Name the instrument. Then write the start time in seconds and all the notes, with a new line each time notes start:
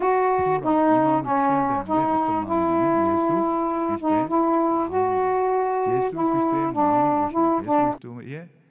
saxophone
0.00 F#4
0.62 D#4
1.22 C#4
1.86 D#4
2.45 E4
3.99 D#4
4.27 E4
4.88 F#4
6.12 E4
6.72 D4
7.31 E4
7.64 D4